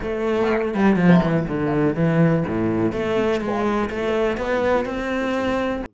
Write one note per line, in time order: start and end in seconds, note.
0.02 0.74 A3
0.74 0.96 G3
0.96 1.20 F3
1.22 1.47 E3
1.47 1.95 D3
1.95 2.44 E3
2.47 2.92 A2
2.92 3.40 A3
3.40 3.89 G#3
3.90 4.37 A3
4.37 4.85 B3
4.85 5.82 C4